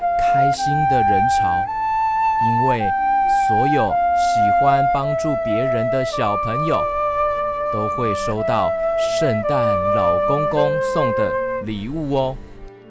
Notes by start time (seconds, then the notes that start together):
0.00 F5
0.57 G5
1.66 A5
2.78 G5
3.89 F5
5.00 E5
6.12 D5
8.36 E5
9.43 D5
10.55 C5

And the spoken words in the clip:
开心的人潮，因为所有喜欢帮助别人的小朋友都会收到圣诞老公公送的礼物哦。